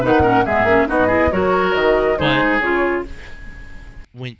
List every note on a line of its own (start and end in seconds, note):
0.00 0.46 D#3
0.00 0.22 D#4
0.00 0.21 B4
0.00 0.45 F#5
0.22 0.43 C#4
0.22 0.44 A#4
0.45 0.63 G#3
0.45 0.67 B3
0.45 0.87 G#4
0.45 0.88 E5
0.63 0.85 A#3
0.63 0.87 C#4
0.87 1.32 B3
0.87 1.08 D#4
0.87 1.07 F#4
0.87 1.31 D#5
1.07 1.29 E4
1.07 1.28 G#4
1.31 1.74 F#3
1.31 2.17 F#4
1.31 2.18 A#4
1.31 1.74 C#5
1.74 2.18 D#3
1.74 2.17 D#5
2.17 2.60 G#3
2.17 2.59 D#4
2.17 3.04 G#4
2.17 2.60 C5
2.60 3.03 C#3
2.60 3.05 F4
2.60 3.03 C#5